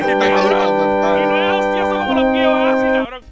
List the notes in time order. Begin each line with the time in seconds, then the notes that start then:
0.00 G3 D4 B4 G5
2.06 C4 D#4 C5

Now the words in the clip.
Está Y ready para soltar. y no es ansioso como los viejos, es así, cabrón.